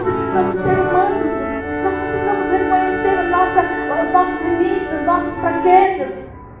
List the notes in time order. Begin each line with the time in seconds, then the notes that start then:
0.00 A3 C#4 E4 A4
0.30 G3
0.54 F#3 D4 F#4 D5
0.84 D3
1.08 A3 A4 E5
1.36 C#4
1.60 D3 D4 F#5
4.83 D4
5.34 C#4 E4 A5